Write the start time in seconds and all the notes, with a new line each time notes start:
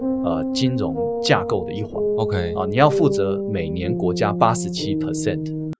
0.00 C4
0.94 A#3
1.92 G#3
2.87 G3
3.82 F3
4.78 D#3